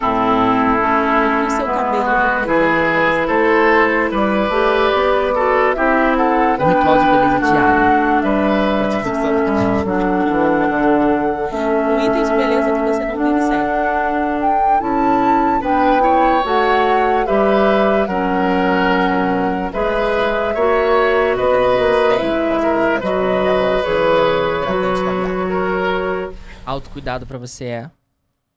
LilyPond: <<
  \new Staff \with { instrumentName = "flute" } { \time 4/4 \tempo 4 = 73 a'2 b'2 | c''4 d''2 e''8 fis''8 | g''4 fis''4 e''2 | fis''2 e''2 |
fis''4. g''8 a''4 g''4 | fis''4 e''4 fis''2 | e''2 dis''4 e''4 | dis''4 cis''2. | }
  \new Staff \with { instrumentName = "oboe" } { \time 4/4 e'2~ e'8 fis'8 gis'4 | a'4 b'4. a'8 g'8 a'8 | b'4 fis'4 b'4 a'4~ | a'1~ |
a'2. b'8 cis''8~ | cis''4 b'4 ais'2 | b'4 cis''4 b'4. ais'8 | b'2. ais'4 | }
  \new Staff \with { instrumentName = "clarinet" } { \time 4/4 c'4 cis'4 b4 e'4~ | e'4. g'4 fis'8 e'4 | d'2. cis'4 | d'2 cis'2 |
d'2 e'4 d'8 e'8 | fis'4 g'4 cis'2 | gis'4 fis'2 e'4 | fis'4 gis'4 fis'2 | }
  \new Staff \with { instrumentName = "bassoon" } { \time 4/4 a,4 a4 gis4 e4 | a4 g8 a8 b4 c'4 | b4 a4 g4 a8 g8 | fis8 e8 d4 a2 |
d'2 cis'4 b4 | a4 g4 fis2 | gis4 ais4 b8 ais8 gis4 | fis4 e4 fis2 | }
>>